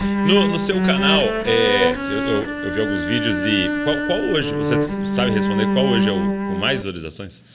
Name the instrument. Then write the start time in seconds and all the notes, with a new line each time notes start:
cello
0.00 G3
0.72 F#3
0.96 G3
1.21 A3
1.45 B3
1.95 C#4
2.44 D4
4.40 D3
4.88 G3